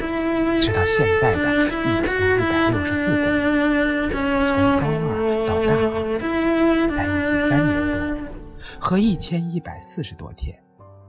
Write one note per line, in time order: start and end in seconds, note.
0.00 0.67 E4
0.67 1.34 A4
1.34 1.68 D4
1.69 2.03 E4
2.06 2.39 F#4
2.39 2.72 E4
2.72 4.10 D4
4.13 4.82 C#4
4.82 6.19 A3
6.20 6.89 E4
6.89 8.27 D4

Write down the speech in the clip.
直到现在的一千一百六十四公里。从高二到大二，在一起三年多，和一千一百四十多天。